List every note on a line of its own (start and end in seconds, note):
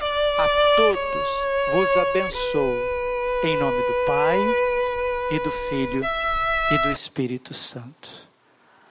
0.00 0.92 D5
0.93 2.32 C#5
2.33 6.02 B4
6.02 6.94 E5